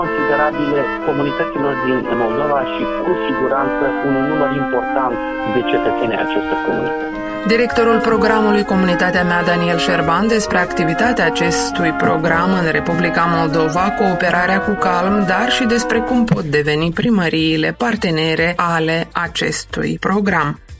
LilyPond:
<<
  \new Staff \with { instrumentName = "flute" } { \time 4/4 \tempo 4 = 118 c''4 e''4. d''8 c''4 | d''4 e''8 d''8 c''4 d''8 e''16 f''16 | e''8 c''8 g''4 gis''8 g''8 f''4 | g''2 dis''4 f''4 |
fis''4 gis''2 f''4 | dis''4 f''4 fis''4 f''4 | dis''2 f''8 dis''8 f''4 | cis''4 dis''2 fis''4 | }
  \new Staff \with { instrumentName = "oboe" } { \time 4/4 a'4 b'8 a'8 b'4 a'4 | gis'8 a'8 b'4 a'4 g'4~ | g'2 c''4. ais'8~ | ais'2 c''4 gis'4 |
ais'4 gis'4 c''4 cis''4 | c''8 ais'8 gis'4 ais'4 f'4 | ais'4 gis'4. fis'8 gis'4 | fis'4. e'8 fis'2 | }
  \new Staff \with { instrumentName = "clarinet" } { \time 4/4 e'1 | f'4 e'2 d'4 | c'4. d'8 dis'4 f'4 | dis'2. cis'4~ |
cis'4 dis'4 gis'2~ | gis'8 fis'8 f'8 dis'8 cis'2~ | cis'4 c'4 cis'4 b4 | ais4 b2 dis'4 | }
  \new Staff \with { instrumentName = "bassoon" } { \time 4/4 a4 gis2 a8 c'8 | b8 a8 gis4 a4 b4 | c'2. d'4 | dis'4 dis4 gis4 cis'8 b8 |
ais4 c'4 gis4 cis'4 | gis4 cis'8 c'8 ais4 gis4 | fis4 gis4 cis4. dis16 f16 | fis8 e8 dis8 cis8 b,4 b4 | }
>>